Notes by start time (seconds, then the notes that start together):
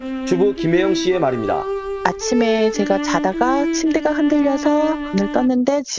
0.00 C4
0.57 E4
1.10 G4
2.20 A4
2.74 D4
3.33 E4
3.85 D4